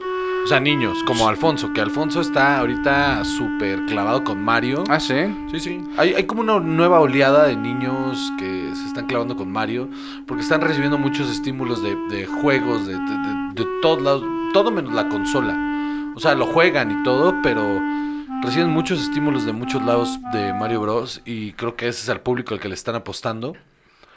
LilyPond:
\new Staff \with { instrumentName = "clarinet" } { \time 4/4 \tempo 4 = 92 fis'4 e'4 d'2~ | d'1~ | d'2 cis'2~ | cis'2.~ cis'8. d'16~ |
d'4.~ d'16 e'4 d'4 cis'16~ | cis'8. fis'4 e'4 d'4~ d'16~ | d'8. e'4 d'2~ d'16 | c'4 d'4 c'4 b4 | }